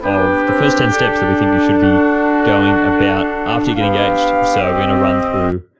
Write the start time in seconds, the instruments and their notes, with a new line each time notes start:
0.00 bassoon B3, clarinet D4, oboe G4, flute B4
0.45 bassoon C4
0.89 bassoon D4, flute A4
1.80 oboe F#4
3.74 bassoon B3, oboe G4, flute F5
4.62 bassoon C4, clarinet C4, flute D#5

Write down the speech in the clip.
of the first 10 steps that we think you should be going about after you get engaged. So we're going to run through